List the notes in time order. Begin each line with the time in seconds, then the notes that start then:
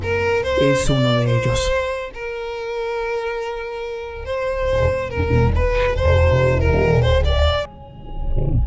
0.02 A#4
0.43 C5
0.86 D5
1.26 C5
2.14 A#4
4.25 C5
5.09 A#4
5.55 B4
5.96 C5
6.59 A#4
7.01 C5
7.25 D5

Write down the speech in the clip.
es uno de ellos.